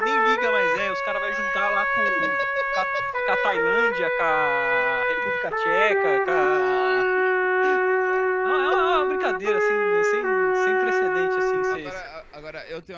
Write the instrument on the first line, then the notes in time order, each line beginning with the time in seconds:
trumpet
0.00 A4
0.37 B4
0.77 C#5
3.14 B4
3.55 A#4
3.91 B4
5.51 A4
5.89 G4
6.26 F#4
9.44 G#4
10.23 F#4